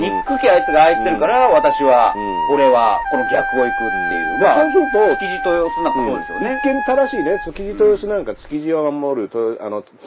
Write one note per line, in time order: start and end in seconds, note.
0.00 0.23 A5
0.25 1.19 G5
1.20 2.14 A5
2.14 3.04 A#5
3.04 5.62 G5
5.62 6.09 A#5
6.12 7.52 G#5